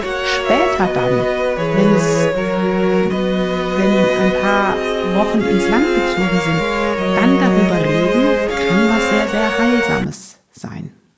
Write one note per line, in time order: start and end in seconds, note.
0.00 0.80 A#3
0.00 1.56 F#4
0.00 0.77 C#5
0.00 0.43 F#5
0.44 0.82 E5
0.80 1.57 B3
0.80 2.33 B4
0.80 1.56 D#5
1.56 2.33 E3
1.56 2.33 G#4
1.56 3.09 C#5
2.33 3.10 F#3
2.33 5.43 F#4
2.33 3.11 A#4
3.09 4.64 B3
3.09 4.65 B4
3.09 5.39 D#5
4.64 5.39 C4
4.64 6.20 G#4
5.39 5.77 C#4
5.39 6.19 F4
5.39 6.93 F5
5.82 6.17 C4
6.17 6.55 A#3
6.17 7.72 A#4
6.17 7.72 C#5
6.58 6.97 G#3
6.97 7.70 F#3
6.97 8.49 D#5
7.70 8.47 G#3
7.70 9.25 G#4
7.70 8.48 C5
8.48 8.89 C#4
8.48 10.02 C#5
8.48 9.26 F5
8.89 9.25 C4
9.25 10.02 A#3
9.25 10.02 A#4
9.25 10.04 F#5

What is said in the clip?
später dann, wenn es wenn ein paar Wochen ins Land gezogen sind, dann darüber reden, kann was sehr, sehr Heilsames sein.